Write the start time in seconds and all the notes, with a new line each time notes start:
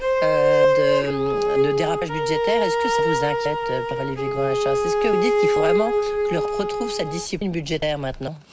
0.00 C5
1.05 G#4
2.07 A#4
4.15 G#4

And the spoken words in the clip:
euh, de, dérapage budgétaire. Est-ce que ça vous inquiète, euh, Olivier Gorin-Chasse Est-ce que vous dites qu'il faut vraiment que l'Europe retrouve sa discipline budgétaire maintenant?